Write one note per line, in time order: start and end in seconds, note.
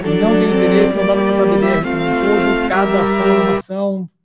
0.00 0.90 F#3
0.00 0.49 D4
0.00 0.92 A4
0.00 1.61 D5
0.49 0.94 C4
0.92 1.81 G3
0.92 1.82 A#3
0.92 1.82 G4
1.61 1.83 E5
1.82 2.71 A3
1.82 2.72 C4
1.82 2.71 F4
1.82 2.69 F5
2.69 3.61 G3
2.69 3.61 G4
2.69 3.61 A#4
2.69 3.59 E5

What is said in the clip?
Não tem interesse, não dá para tratar BDR como um todo. Cada ação é uma ação.